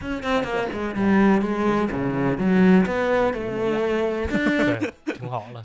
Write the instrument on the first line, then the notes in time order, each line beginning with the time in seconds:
cello
0.01 C#4
0.23 C4
0.43 A#3
0.72 G#3
0.95 G3
1.41 G#3
1.90 C#3
2.38 F#3
2.86 B3
3.33 A3
4.29 D4